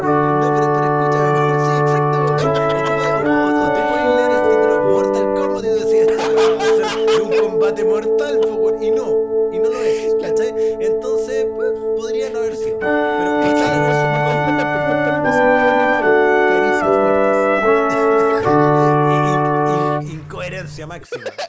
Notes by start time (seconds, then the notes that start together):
0.00 D3 F#4 A4 D5
2.42 C#4 E4 E5
3.21 D4 F#5
3.63 C#4
4.01 B3 B4
4.41 A3
4.83 G3 E5
5.61 A3 C#4 A4
12.80 D4 F#5
13.66 D3
14.42 D4
14.82 C#4
15.22 B3 B4 G5
16.01 A3 F#4 F#5
16.80 G3 B4 E5
17.61 A3 C#4 A4
18.44 D3 F#4 D5